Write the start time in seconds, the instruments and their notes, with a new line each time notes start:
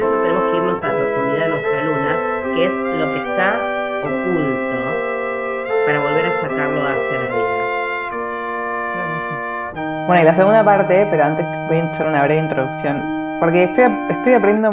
0.00 tuba A3, trombone C4, horn E4, trumpet A4
0.81 tuba G#3, trombone E4, horn B4, trumpet E5
1.61 tuba A3, trombone A4, horn C5
2.04 tuba B3
2.43 tuba C4, trombone G4
2.84 trumpet F5
3.23 tuba B3, horn D5, trumpet G5
4.05 tuba C4, horn C5, trumpet E5
4.87 tuba A#3
5.65 tuba A3, trombone A4, trumpet F5
6.10 tuba A#3
6.47 tuba C4, trombone G4, trumpet E5
6.92 tuba A#3
7.29 tuba A3, trombone F4, trumpet F5
8.10 tuba A#3, horn A#4, trumpet D5
9.72 tuba D#3, trombone D#4, trumpet G5
12.99 tuba D#4
13.77 tuba D4, trombone F4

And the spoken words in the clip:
eso tenemos que irnos a la profundidad de nuestra luna, que es lo que está oculto, para volver a sacarlo hacia la vida. Hermoso. Bueno, y la segunda parte, pero antes voy a hacer una breve introducción, porque estoy, estoy aprendiendo